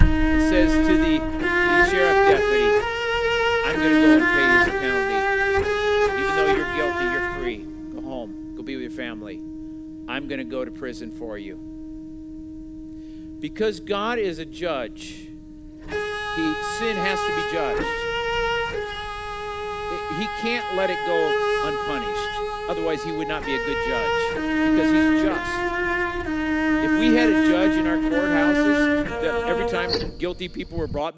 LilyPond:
\new Staff \with { instrumentName = "cello" } { \time 4/4 \tempo 4 = 64 dis'4. f'8 g'8 gis'8 ais'4 | dis'8 f'8 g'4 gis'8 g'8 f'4 | dis'1~ | dis'1~ |
dis'4 gis'2 ais'4 | gis'1~ | gis'4 ais'4 dis'4 f'4 | dis'2 d'4 ais4 | }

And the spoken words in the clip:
and says to the, the sheriff deputy, I'm going to go and pay his penalty. Even though you're guilty, you're free. Go home, go be with your family. I'm going to go to prison for you. Because God is a judge, he, sin has to be judged. It, he can't let it go unpunished. Otherwise, he would not be a good judge because he's just. If we had a judge in our courthouses that every time guilty people were brought